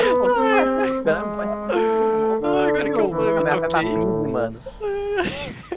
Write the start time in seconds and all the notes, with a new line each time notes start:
0.00 B3
0.35 C4
1.03 G#3
1.72 A3
2.39 D3
3.10 E3
3.79 A2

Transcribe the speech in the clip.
No cu, vou Ai, agora que eu o- me toquei. Pig, mano.